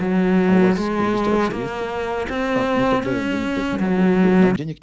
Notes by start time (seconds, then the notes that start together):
0.00 F#3
0.76 G#3
1.51 A#3
2.29 C4
3.03 C#4
3.79 F#3